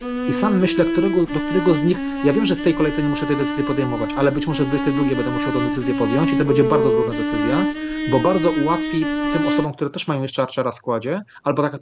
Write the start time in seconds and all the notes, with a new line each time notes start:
0.01 B3
0.60 E4
1.28 D4
1.93 C#4
2.56 D4
4.49 C#4
5.13 D4
5.81 C#4
6.45 A3
7.11 D4
7.74 D#4
9.01 D4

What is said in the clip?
I sam myślę, którego, do którego z nich, ja wiem, że w tej kolejce nie muszę tej decyzji podejmować, ale być może w 22 będę musiał tę decyzję podjąć i to będzie bardzo trudna decyzja, bo bardzo ułatwi tym osobom, które też mają jeszcze Archera w składzie, albo tak jak